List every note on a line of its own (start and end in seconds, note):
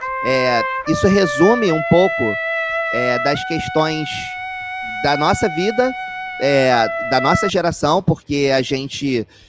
0.00 0.83 C5
0.84 1.67 D5
1.67 3.34 E5
3.34 6.67 F#5
6.70 7.50 E5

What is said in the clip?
é, isso resume um pouco é, das questões da nossa vida, é, da nossa geração, porque a gente,